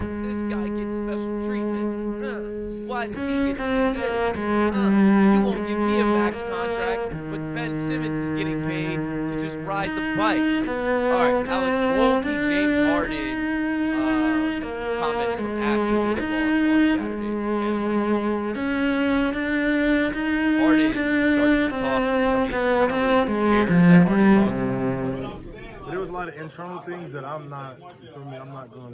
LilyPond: \new Staff \with { instrumentName = "cello" } { \time 4/4 \tempo 4 = 76 gis1 | cis'8 c'8 ais8 gis8 g4 gis4 | ais4 dis2.~ | dis8 dis'4 b4 c'4 d'8~ |
d'8 dis'2 ais4 gis8~ | gis8 dis'4 gis2 cis'8~ | cis'8 d'4 dis'4 d'4 c'8~ | c'8 b8 c'8 gis8 f8 g8 c4 | }